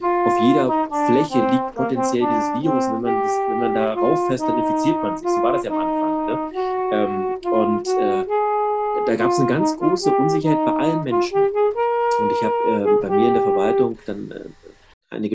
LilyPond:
\new Staff \with { instrumentName = "saxophone" } { \time 4/4 \tempo 4 = 138 f'4. dis'8 d'4 c'4 | ais8 c'8 d'4 c'4 g'4~ | g'4 f'4 dis'2 | f'4 dis'2 fis'4~ |
fis'4 f'4 fis'4 gis'4~ | gis'4 f'4 dis'8 f'8 g'4 | dis'4. f'8 g'8 gis'8 ais'4~ | ais'4. gis'8 g'2 | }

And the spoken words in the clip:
auf jeder Fläche liegt potenziell dieses Virus. Und wenn man, das, wenn man da rauffasst, dann infiziert man sich. So war das ja am Anfang. Ne? Ähm, und äh, da gab es eine ganz große Unsicherheit bei allen Menschen. Und ich habe äh, bei mir in der Verwaltung dann äh, einige